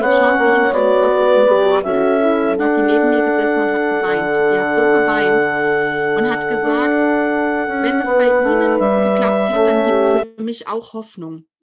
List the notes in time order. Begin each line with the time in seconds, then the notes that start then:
0.00 B3 C#4 C#5 F#5
0.38 A#3
0.71 B3 F#4 D5
1.09 B4
1.46 G4
1.82 C#4 F#4 A4 E5
2.20 E4
2.57 D4 F#5
4.06 D3
6.61 D4
7.67 C#4
8.03 B3 B4
8.43 A3
8.79 G3 E5
9.48 A3 C#4 A4
9.87 G4